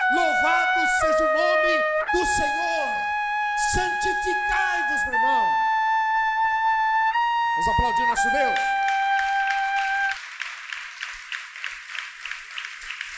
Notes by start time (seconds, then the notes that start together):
0.00 F#5
1.00 D#5
2.07 G#5
5.11 A5
7.12 A#5
8.15 G5